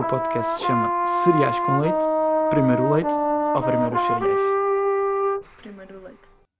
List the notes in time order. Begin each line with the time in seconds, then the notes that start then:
0.00 E4
0.62 F4
1.82 D#4
3.01 D4
3.60 D#4
3.94 F4
4.20 G4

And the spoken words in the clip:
o podcast se chama Cereais com Leite, primeiro o leite ou primeiro os cereais? Primeiro o leite.